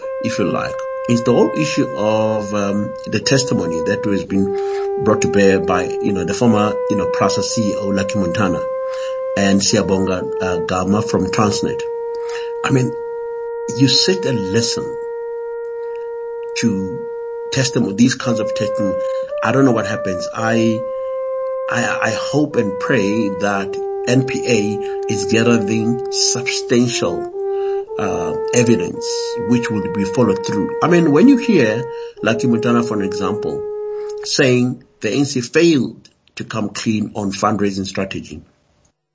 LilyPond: \new Staff \with { instrumentName = "horn" } { \time 4/4 \tempo 4 = 56 c''2. b'4 | g'2 b'4 c''4~ | c''4 ais'8 a'8 ais'2~ | ais'1~ |
ais'4 c''4 d''4 c''4~ | c''4 b'4 g'2~ | g'4 f'8 g'8 a'4 ais'4~ | ais'2 gis'2 | }